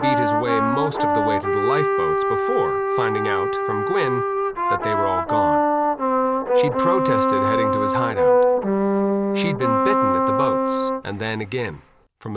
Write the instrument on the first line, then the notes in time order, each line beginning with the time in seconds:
trombone
0.00 D4
0.44 C#4
0.97 D4
1.43 G4
4.56 F4
4.80 E4
5.27 D4
5.98 C4
6.47 B3
6.72 C4
8.13 B3
8.63 G3
9.59 C4